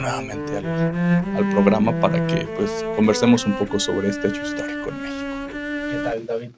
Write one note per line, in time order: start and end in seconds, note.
0.00 0.30 C3
0.32 0.63 D3
0.63 0.93 E3
0.93 1.23 F3
1.23 1.84 G3
1.85 2.45 E3
2.45 3.04 A3
3.04 3.35 B3
3.36 3.67 C4
3.67 4.88 D4
4.88 5.49 C#4
5.51 6.12 D4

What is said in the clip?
nuevamente al, al programa para que pues conversemos un poco sobre este hecho histórico en México. ¿Qué tal, David?